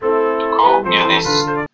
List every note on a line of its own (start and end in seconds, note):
0.01 0.63 A3
0.01 0.60 C4
0.01 0.85 E4
0.01 0.64 A4
0.60 0.84 G3
0.60 0.81 B3
0.60 0.84 B4
0.83 1.01 F3
0.83 1.23 C4
0.83 1.66 A4
0.83 1.23 C5
1.01 1.22 E3
1.23 1.66 D3
1.23 1.65 F4
1.23 1.44 B4
1.46 1.56 C5
1.56 1.66 D5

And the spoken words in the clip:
Tocou e eu disse: